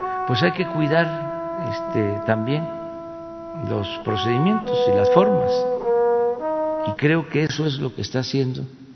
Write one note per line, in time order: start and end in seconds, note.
0.00 0.56 F#4
0.56 4.05 E4
4.05 4.63 F#4
4.63 5.80 B3
5.82 6.39 A#3
6.39 6.97 D#4